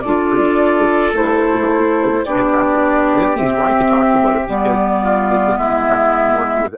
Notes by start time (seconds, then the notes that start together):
0.00 D4 F4 A4 D5
1.12 A3 E4 C5
2.24 B3 D4 G4 D5
3.36 C4 E5
4.47 G3 B3 D5
5.02 F4
5.57 G#3 E4 E5